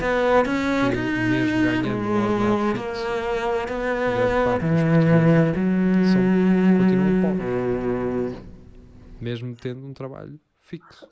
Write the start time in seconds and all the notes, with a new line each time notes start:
0.00 B3
0.45 C#4
0.95 D#4
1.84 G#3
2.75 A#3
3.68 B3
4.61 E3
5.55 F#3
7.39 B2